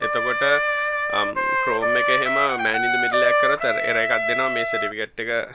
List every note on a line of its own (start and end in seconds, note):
0.00 1.35 D5
1.35 1.80 C5
1.81 2.24 D5
2.24 2.47 E5
2.48 2.58 F#5
2.58 2.70 G5
2.72 3.11 F#5
3.11 3.56 D5
3.60 4.92 E5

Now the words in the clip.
එතකොට Chrome එක එහෙම man in the middle එක කරත් error එකක් දෙනවා මේ certificate එක